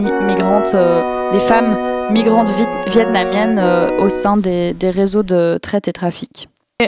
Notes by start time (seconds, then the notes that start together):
0.00 A#3 C#4 F#4 F#5
0.38 E5
0.71 B3 D#5
2.13 F3 G#4 C#5
2.85 F#3 A#3 F#4
3.54 B2 D#4 B4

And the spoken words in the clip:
migrantes, des femmes migrantes vietnamiennes au sein des réseaux de traite et trafic.